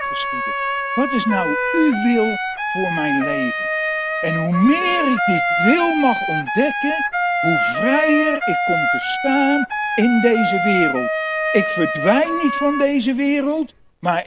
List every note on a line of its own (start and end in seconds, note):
0.00 1.29 C#5
1.29 1.91 B4
1.91 2.56 F#5
2.57 3.20 G#5
3.20 4.49 D#5
4.52 5.16 C#5
5.16 5.79 F5
5.79 6.43 G5
6.45 7.10 G#5
7.12 7.74 F5
7.74 8.38 D#5
8.40 9.01 F5
9.01 9.65 F#5
9.69 10.01 G#5
10.01 10.33 F#5
10.33 10.94 F5
10.94 12.23 D#5
12.24 12.89 C#5